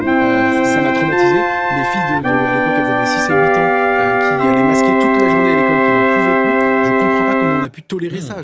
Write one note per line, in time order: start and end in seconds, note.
0.00 1.12 C4
0.00 1.09 E4
0.00 2.18 C5
0.00 1.11 G5
1.09 2.18 F4
1.09 2.21 F4
1.09 2.20 A5
2.22 4.40 B3
2.22 3.26 D4
2.22 4.40 D5
2.22 3.29 G5
3.26 7.63 G4
3.26 4.38 F5
4.38 7.65 C4
4.38 7.65 C5
4.38 7.65 E5